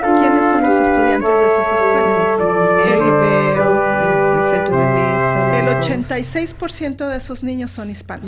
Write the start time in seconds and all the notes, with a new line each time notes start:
0.00 D4 F4 A4 F5
0.62 G4 B4
1.20 A3 A4 C#5 E5
1.78 G3
2.38 F3 D5
2.97 D3 C5
3.54 G3 G4 B4
4.71 C3 C5 E5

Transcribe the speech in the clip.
¿Quiénes son los estudiantes de esas escuelas? Oh, sí, Maryvale, el, el, centro de mesa. La el 86% de esos niños son hispanos.